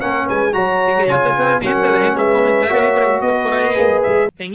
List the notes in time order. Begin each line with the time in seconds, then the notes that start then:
0.00 A#3 C#4 A#4 F#5
0.26 G#3 B4 G#5
0.52 F#3 F#4 C#5 A#5
1.06 C#3 F4 G#5
1.35 B4
1.61 F#3 C#4 A#4 F#5
2.15 G#3 B4 E5
2.68 A#3 F#4 C#5
3.21 B3 B4 D#5
3.74 A#3 G#4
4.02 G#3 E5